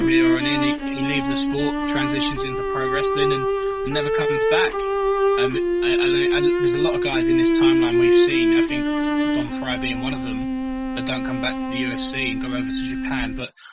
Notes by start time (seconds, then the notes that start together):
0.00 E4
0.39 D4
0.79 C#4
1.57 D4
2.35 G4
3.91 A4
4.72 G4
5.52 F4
7.13 E4
7.90 F4
8.30 E4
8.68 D4
9.48 C4